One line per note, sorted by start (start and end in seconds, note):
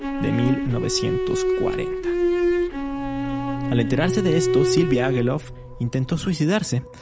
0.00 0.67 C#4
0.71 2.02 F#4
2.02 2.69 F4
2.72 4.02 C#4
4.02 5.35 F#4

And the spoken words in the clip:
de 1940. Al enterarse de esto, Silvia Ageloff intentó suicidarse,